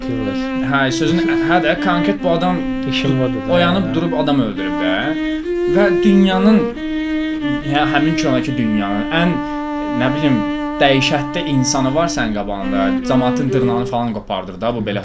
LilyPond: \new Staff \with { instrumentName = "viola" } { \time 4/4 \tempo 4 = 138 c'2 e'2 | d'4 c'2.~ | c'2~ c'8 d'4 dis'8~ | dis'8 f'2 ais4 dis'8~ |
dis'4 d'8 dis'2 d'8~ | d'1~ | d'1~ | d'4 c'4 b4 g4 | }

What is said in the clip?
killers. Hə, sözün hə də konkret bu adam İşim budur da. oyanıb yəni. durub adam öldürüb də. Və dünyanın hə, həmin kinodakı dünyanın ən nə bilim dəhşətli insanı var sənin qabağında. Cəmaətin dırnağını falan qopardır da bu belə